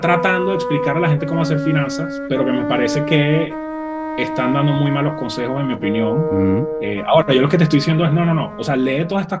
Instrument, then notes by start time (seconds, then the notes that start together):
bassoon
0.00 B3
1.16 C#4
2.32 D4
3.48 D#4
5.80 D#3
6.94 G#3